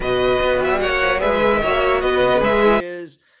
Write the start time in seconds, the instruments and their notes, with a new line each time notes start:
0.00 cello B2, viola F#4, violin B4 D#5
0.40 cello B3
0.64 violin E5
0.80 cello A#3, violin C#5 F#5
1.18 cello G#3, viola G#4, violin B4 E5
1.62 cello A#3, viola F#4, violin C#5
2.01 cello B3, violin B4 D#5
2.39 cello G#3, viola G#4, violin E5